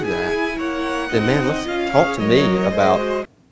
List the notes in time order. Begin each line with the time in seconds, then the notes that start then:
0.00 E4 G#4 G#5
0.57 A#3 C#5 F#5
1.08 C4 D#4 D#5
1.64 C#4 F4 F5
1.91 G#4 C#5
2.17 F#3 A#4 D#5
2.70 G#3 G#4 C5
2.96 F#4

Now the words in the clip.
that, then man, let's talk to me about.